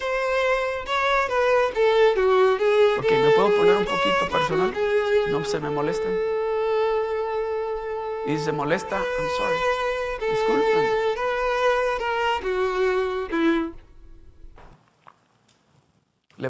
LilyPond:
\new Staff \with { instrumentName = "violin" } { \time 4/4 \tempo 4 = 140 c''2 cis''4 b'4 | a'4 fis'4 gis'4 a'4 | gis'4 cis''4 b'8 fis'8 gis'4~ | gis'4 a'2.~ |
a'1~ | a'8. b'2. a'16~ | a'2 b'2 | ais'4 fis'2 e'4 | }